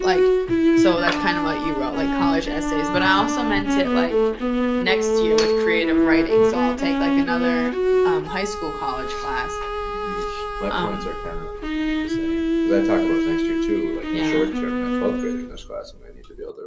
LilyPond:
\new Staff \with { instrumentName = "viola" } { \time 4/4 \tempo 4 = 124 fis'4 e'4 d'2 | cis'4 d'2~ d'8 cis'8 | b8 a8 b4 a2 | e4 a8 b8 cis'4 b4 |
fis'4 gis'2.~ | gis'1 | dis'4 e'2.~ | e'4 dis'4 b2 | }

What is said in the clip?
Like, so that's kind of what you wrote, like college essays. But I also meant it like next year with creative writing. So I'll take like another um, high school college class. My Um, points are kind of the same because I talk about next year too, like Yeah. short term, my 12th grade English class, I'm going to need to be able to